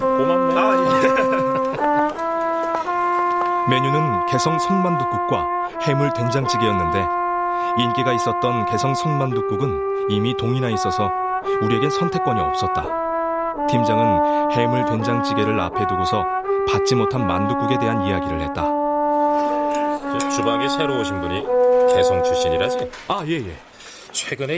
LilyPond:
\new Staff \with { instrumentName = "trombone" } { \time 4/4 \tempo 4 = 84 c'2~ c'8 d'8 e'4 | f'1 | e'4 f'2.~ | f'4 g'2 fis'4 |
g'4 fis'4 e'4 d'4~ | d'4 cis'4 fis'4 g'4 | cis'2 d'2 | cis'2 b2 | }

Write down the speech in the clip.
고맙네. 아, 예. 메뉴는 개성 손만둣국과 해물 된장찌개였는데 인기가 있었던 개성 손만둣국은 이미 동이나 있어서 우리에겐 선택권이 없었다. 팀장은 해물 된장찌개를 앞에 두고서 받지 못한 만둣국에 대한 이야기를 했다. 주방에 새로 오신 분이 개성 출신이라지? 아, 예, 예. 최근에